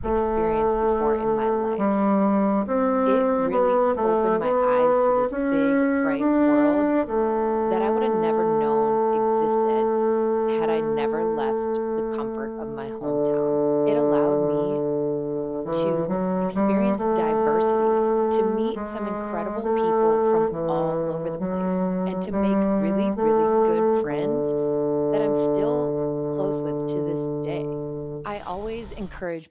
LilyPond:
\new Staff \with { instrumentName = "bassoon" } { \time 4/4 \tempo 4 = 68 a2 g4 c'4 | b8 a8 b4 cis'4 d'4 | a1~ | a2~ a8. d4~ d16~ |
d4.~ d16 e8 fis8 g8 a8.~ | a4~ a16 gis4 a4 e8.~ | e16 fis4 g4 a4 d8.~ | d1 | }